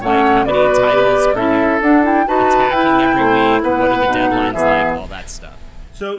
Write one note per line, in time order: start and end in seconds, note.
0.00 0.45 A3
0.00 0.47 C#4
0.00 0.45 C#5
0.00 0.45 F#5
0.45 1.34 B3
0.45 0.90 F#4
0.45 1.34 B4
0.45 1.35 D5
0.90 1.35 G4
1.34 1.79 C#4
1.34 1.81 E4
1.34 2.25 A4
1.34 1.80 E5
1.81 2.03 D4
1.81 2.26 D4
1.81 2.04 F#5
2.03 2.25 E4
2.03 2.27 G5
2.26 2.70 D#4
2.26 2.70 F#4
2.26 3.16 B4
2.26 2.70 A5
2.70 3.15 E4
2.70 4.06 E4
2.70 3.60 G5
3.16 3.62 A3
3.16 3.61 C5
3.62 4.05 B3
3.62 4.30 B4
3.62 4.51 F#5
4.05 4.50 B2
4.05 4.52 D#4
4.30 4.53 A4
4.51 4.99 E3
4.51 5.01 B3
4.51 4.99 G#4
4.51 4.96 E5